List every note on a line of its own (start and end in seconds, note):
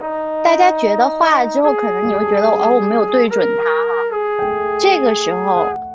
0.00 1.63 D#4
1.63 3.28 G#4
3.30 4.11 A#4
4.11 5.76 G#4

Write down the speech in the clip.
大家觉得画了之后，可能你会觉得，哦，我没有对准它哈。这个时候，